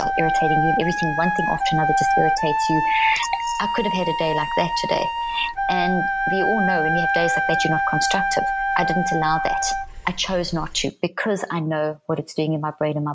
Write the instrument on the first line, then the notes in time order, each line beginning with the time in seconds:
flute
0.00 G5
0.79 G#5
1.59 G5
2.36 A5
3.17 A#5
5.55 G5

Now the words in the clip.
are irritating you and everything, one thing after another just irritates you. I could have had a day like that today. And we all know when you have days like that, you're not constructive. I didn't allow that. I chose not to because I know what it's doing in my brain and my